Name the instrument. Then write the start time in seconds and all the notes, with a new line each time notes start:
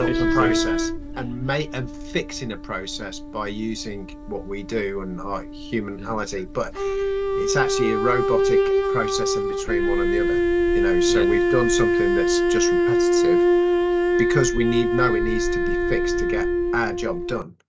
viola
0.00 E4
0.96 D4
6.75 G4
9.67 F4